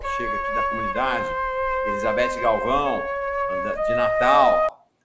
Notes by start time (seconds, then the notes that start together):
0.03 C#5
0.94 C5
2.83 C#5
3.75 D#5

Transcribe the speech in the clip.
que chega aqui da comunidade. Elizabeth Galvão, de Natal,